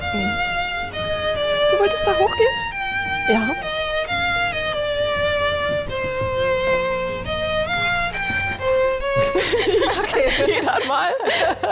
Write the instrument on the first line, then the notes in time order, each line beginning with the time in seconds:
violin
0.00 F5
0.92 D#5
1.36 D5
1.83 D#5
2.27 A#5
2.71 G5
3.62 D#5
4.07 F5
4.52 D#5
4.73 D5
5.89 C5
7.25 D#5
7.66 F5
8.12 G5
8.58 C5
9.00 C#5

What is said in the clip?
hm. Du wolltest da hochgehen? Ja. dann mal.